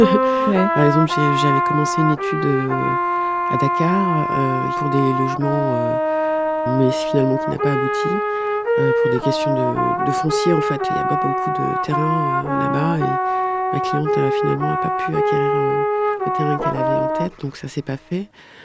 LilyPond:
\new Staff \with { instrumentName = "trombone" } { \time 4/4 \tempo 4 = 111 c'4 e'4 f'2 | g'4 f'2.~ | f'2 dis'2~ | dis'2 gis'2 |
ais'4 dis'4 f'8 fis'8 gis'4 | fis'2 f'4 cis'4 | fis'2 gis'4 fis'4 | gis'2 fis'8. e'16 dis'4 | }